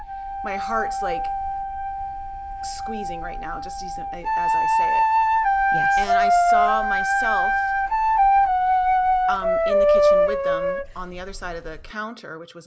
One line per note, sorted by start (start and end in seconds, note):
0.00 4.23 G5
4.23 5.44 A5
5.44 6.04 G5
6.06 6.67 F5
6.67 7.88 G5
7.89 8.17 A5
8.17 8.45 G5
8.45 9.36 F#5
9.41 9.69 E5
9.69 10.26 D5
10.26 10.87 C#5